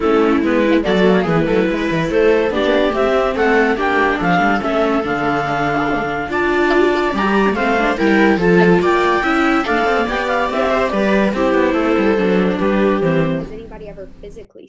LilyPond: <<
  \new Staff \with { instrumentName = "clarinet" } { \time 4/4 \tempo 4 = 143 a'4 b'4 d''4 b'4~ | b'4 c''4 d''4 e''4 | fis''4 g''4 f''4 e''4 | f''2. a''4~ |
a''4 ais''4 f''4 g''4 | a''4 g''2 f''4 | g''8 f''8 e''4 d''4 c''4~ | c''2 b'4 c''4 | }
  \new Staff \with { instrumentName = "viola" } { \time 4/4 e'2 a'4 gis'8 a'8 | b'4 a'4 g'2 | a'4 g'4 a'2~ | a'2. d''4~ |
d''2 c''4 ais'4 | a'4 d''4 e''4 d''4~ | d''4. c''8 b'4 g'4 | a'2 g'2 | }
  \new Staff \with { instrumentName = "viola" } { \time 4/4 cis'4 b8 e'8 fis'4 e'4~ | e'2 d'4 c'4~ | c'4 d'2 cis'4 | d'2. f'4~ |
f'4 g'4 c'8 d'8 e'4 | f'2 e'4 a'4 | g'2. e'4~ | e'4 d'2 c'4 | }
  \new Staff \with { instrumentName = "cello" } { \time 4/4 a4 gis4 fis4 e8 fis8 | gis8 e8 a4 b4 c'4 | a4 ais4 f8 g8 a4 | d2. d'4~ |
d'4 g4 a4 g4 | f4 ais4 cis'4 d'8 c'8 | b4 c'4 g4 c'8 b8 | a8 g8 fis4 g4 e4 | }
>>